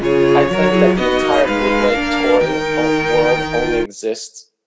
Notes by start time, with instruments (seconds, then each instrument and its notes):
0.00 cello C#3, viola F4, violin G#4 C#5
0.49 cello F#3, viola F#4, violin A#4
0.71 viola E4, violin G#4
0.84 viola F4
0.97 cello B3, viola D#4, violin F#4 D#5
1.21 cello A#3
1.42 cello G#3, violin B4 F5
1.92 cello A#3, viola D4, violin A#4
2.39 cello D#3, viola D#4, violin G5
3.63 viola F4